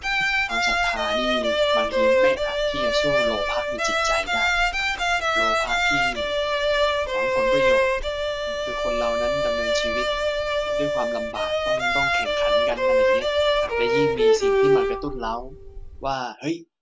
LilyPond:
\new Staff \with { instrumentName = "violin" } { \time 4/4 \tempo 4 = 127 g''4 f''4 dis''4 d''4 | c''4 d''2. | e''4 f''4 g''8 f''8 e''4 | f''4 d''2 c''4~ |
c''4 d''2.~ | d''1 | dis''4 f''4 d''4 c''4 | d''4 ais'4 a'8 g'4. | }